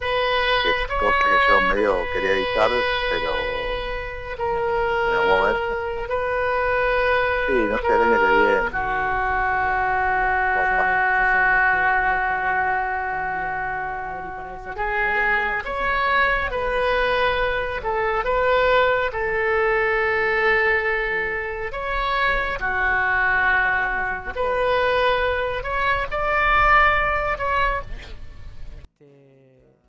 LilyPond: \new Staff \with { instrumentName = "oboe" } { \time 4/4 \tempo 4 = 69 b'4 cis''4 b'2~ | b'4 ais'2 b'4~ | b'4 ais'4 fis'2~ | fis'1~ |
fis'4 gis'4 cis''4 b'4~ | b'8 a'8 b'4 a'2~ | a'4 cis''4 fis'2 | b'4. cis''8 d''4. cis''8 | }